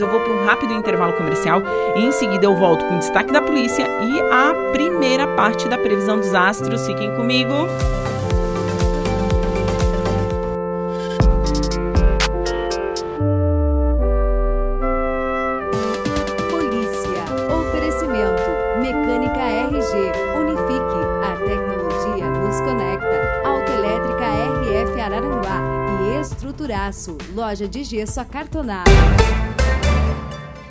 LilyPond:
<<
  \new Staff \with { instrumentName = "trumpet" } { \time 4/4 \tempo 4 = 73 d''4 e''4 f''4 g''4 | e''4 f''8 e''8 d''2 | e''2 f''2~ | f''1~ |
f''2 e''4 d''4~ | d''4 e''4 f''2 | e''4 d''2 c''4 | f''8 e''8 d''2 c''4 | }
  \new Staff \with { instrumentName = "horn" } { \time 4/4 ais'2 c''4 g'4~ | g'4 c''2 b'4 | c''1~ | c''1 |
d''2 c''4 b'4~ | b'4 c''2 a'8 b'8 | c''2 b'4 g'4 | c''2~ c''8 b'8 g'4 | }
  \new Staff \with { instrumentName = "trombone" } { \time 4/4 f'4 g'4 f'8 e'8 d'4 | c'8 d'8 c'4 a'4 g'4~ | g'2 a'2~ | a'1~ |
a'4 g'2.~ | g'2 a'4 d'4 | e'4 a'4 g'8 f'8 e'4 | a'2 g'8. f'16 e'4 | }
  \new Staff \with { instrumentName = "tuba" } { \time 4/4 ais4 a8 g8 a4 b4 | c'8 b8 a8 g8 f4 g4 | c2 f2~ | f2. f'4 |
d'4 b4 c'4 g4~ | g4 c'8 b8 a4 d'4 | a8 g8 f4 g4 c4 | a8 g8 f8 d8 g4 c4 | }
>>